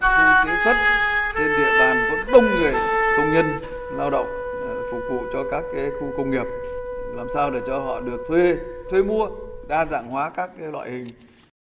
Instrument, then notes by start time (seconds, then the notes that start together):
oboe
0.01 F#4
0.46 G#4
1.34 A4
2.27 B4
2.72 A4
3.61 B4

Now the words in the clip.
khu chế xuất trên địa bàn có đông người công nhân lao động ờ, phục vụ cho các cái khu công nghiệp. Làm sao để cho họ được thuê thuê mua đa dạng hóa các cái loại hình.